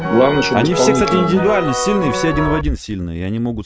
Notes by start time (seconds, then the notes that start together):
0.00 F#3 C#4 A#4 F#5
0.68 G#3 B3 G#4 E5
0.98 A#3 C#4
1.34 B3 D#4 F#4 D#5
1.46 E4
1.66 F#4 B4
1.99 F#3 C#5
2.33 E4 A#4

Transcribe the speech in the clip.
Главное, чтобы Они все, кстати, индивидуально сильные, все один в один сильные, и они могут